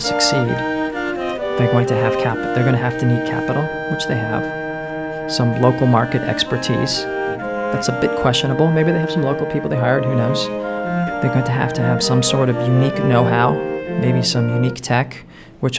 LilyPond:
<<
  \new Staff \with { instrumentName = "clarinet" } { \time 4/4 \tempo 4 = 130 f''4 g''4 f''8 dis''8 d''4 | dis''4 f''4 g''2~ | g''1~ | g''2 gis''4 g''4 |
f''2 g''2~ | g''4 dis''2 f''4~ | f''4 g''8 f''8 dis''4 d''4~ | d''4 c''2 ais'4 | }
  \new Staff \with { instrumentName = "horn" } { \time 4/4 ais'2~ ais'8 c''8 d''4 | c''4 ais'2.~ | ais'1~ | ais'2 c''4 g'4 |
c''4 ais'2.~ | ais'4 c''2. | ais'2. f'4 | g'2 f'8 dis'8 d'4 | }
  \new Staff \with { instrumentName = "horn" } { \time 4/4 d'4 dis'4 f'4 g'4~ | g'4 f'4 dis'2~ | dis'1~ | dis'1~ |
dis'4 d'4 dis'2~ | dis'1 | d'4 dis'4 ais8 c'8 d'8 c'8 | ais2 a4 f4 | }
  \new Staff \with { instrumentName = "cello" } { \time 4/4 ais4 dis'4 d'8 c'8 b4 | c'4 d'4 dis'2 | dis1 | dis'4 d'4 c'4 ais4 |
gis4 ais4 dis2~ | dis4 gis2~ gis8 f8 | ais4 dis8 f8 g8 gis8 ais8 a8 | g8 f8 dis4 f4 ais,4 | }
>>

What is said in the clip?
succeed, they're going to have cap. They're going to have to need capital, which they have, some local market expertise. That's a bit questionable. Maybe they have some local people they hired. Who knows? They're going to have to have some sort of unique know-how, maybe some unique tech, which